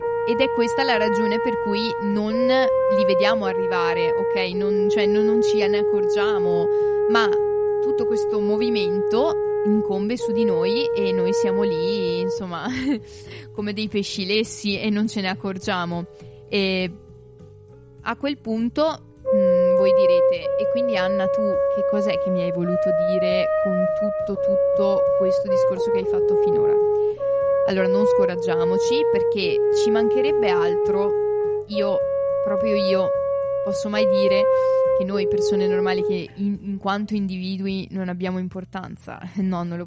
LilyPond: \new Staff \with { instrumentName = "horn" } { \time 4/4 \tempo 4 = 53 ais'2 c''4 ais'4 | gis'1~ | gis'4 ais'2 gis'4~ | gis'1~ |
gis'4 c''4 cis''2 | dis''4. cis''4 c''16 ais'16 gis'4 | cis''8 b'8 ais'4 gis'2 | cis''2 c''4 gis'4 | }